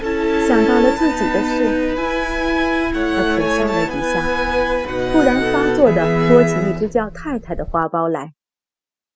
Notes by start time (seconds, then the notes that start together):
0.00 C#4 E4 A4 A5
0.95 D#4 B4
1.02 B3
1.96 E4 G#5
2.93 A3 C#5 F#5
3.40 G#5
3.67 A5
3.86 B3 B4 G#5
4.84 B2 D#4 F#5
5.39 A4
5.83 E3 B3 G#4 E5